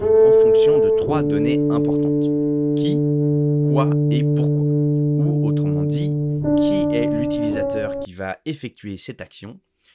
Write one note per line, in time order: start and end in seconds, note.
0.00 1.05 A3
1.07 6.42 D3
6.43 7.50 D4
7.52 8.05 C#4